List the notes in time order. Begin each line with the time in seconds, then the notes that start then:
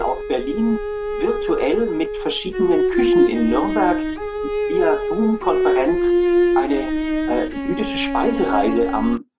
0.00 G#4
2.52 F#4
2.93 F4
3.33 D#4
4.16 G#4
5.41 F#4
5.85 F4
6.67 D#4
7.52 C#4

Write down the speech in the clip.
aus Berlin virtuell mit verschiedenen Küchen in Nürnberg via Zoom-Konferenz eine äh, jüdische Speisereise am